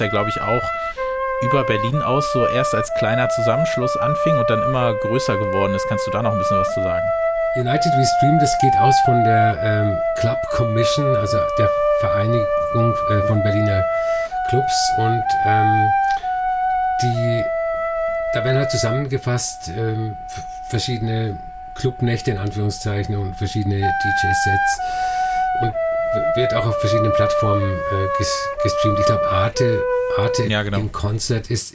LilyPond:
\new Staff \with { instrumentName = "flute" } { \time 4/4 \tempo 4 = 63 e''4 c''4 d''4 e''4 | d''4 c''4. d''8 e''4 | f''4 g''8 f''8 e''4 d''4~ | d''2 e''4 fis''4 |
g''4 fis''4 e''2 | fis''1~ | fis''4 g''4 fis''4 e''4 | d''4 cis''4 d''4 b'4 | }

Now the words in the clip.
ja, glaube ich, auch über Berlin aus so erst als kleiner Zusammenschluss anfing und dann immer größer geworden ist. Kannst du da noch ein bisschen was zu sagen? United We Stream, das geht aus von der ähm, Club Commission, also der Vereinigung äh, von Berliner Clubs und ähm, die, da werden halt zusammengefasst ähm, verschiedene Clubnächte in Anführungszeichen und verschiedene DJ-Sets und wird auch auf verschiedenen Plattformen äh, ges gestreamt. Ich glaube, Arte, Arte ja, genau. im Konzert ist,